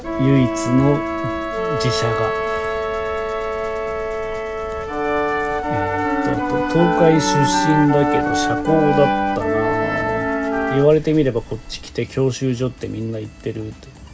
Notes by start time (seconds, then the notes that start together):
0.00 A3 E4 C#5 E5
1.51 A4
4.87 D3 D5 F#5
5.61 D4 A4
6.03 C#4
6.38 B3 B4
6.75 A3 G5
7.11 F#3 A4 A5
7.51 G4
7.87 D3 A4 F#5
8.23 F#4
8.64 G3 B4 G5
9.38 A3 A4 E5
10.13 C#4
10.51 G4